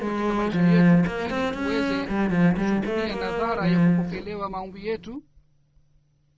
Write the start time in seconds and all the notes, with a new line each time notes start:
0.00 G#3
0.52 F3
1.06 A#3
1.29 C4
1.53 C#4
2.08 G3
2.30 F3
2.56 G3
2.85 A3
3.10 A#3
3.60 F3